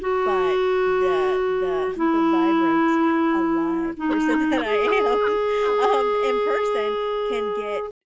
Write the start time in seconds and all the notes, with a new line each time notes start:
0.00 F#4
1.95 E4
3.97 D#4
4.65 G#4